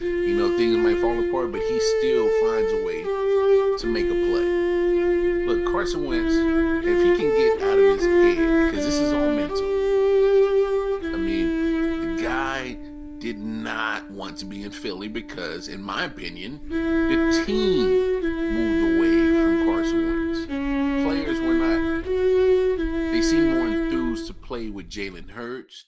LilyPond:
\new Staff \with { instrumentName = "viola" } { \time 4/4 \tempo 4 = 79 f'2 a'2 | g'4 f'2. | e'4 f'8 a'8 g'8 f'8 e'8 d'8~ | d'8 g'2 e'4.~ |
e'8 d'2.~ d'8~ | d'2 e'4 fis'4 | e'2. cis'4 | e'4 fis'4 e'2 | }